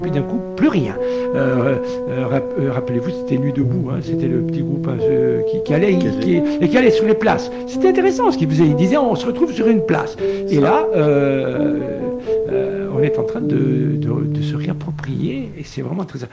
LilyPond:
\new Staff \with { instrumentName = "tuba" } { \time 4/4 \tempo 4 = 130 fis2 b2~ | b2.~ b8. b,16~ | b,8. e2 a4~ a16~ | a16 b8 c'4 d'4 a4 b16~ |
b8. c'2 b4~ b16~ | b8. a4~ a16 g4 a4~ | a4 d'8 cis'8 b8 a8 g4 | a4 d2. | }